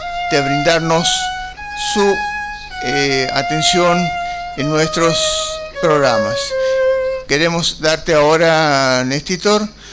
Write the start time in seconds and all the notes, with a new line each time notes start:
0.00 F5
0.78 F#5
1.56 G#5
2.70 F#5
3.08 F5
4.58 D#5
5.74 C#5
6.49 C5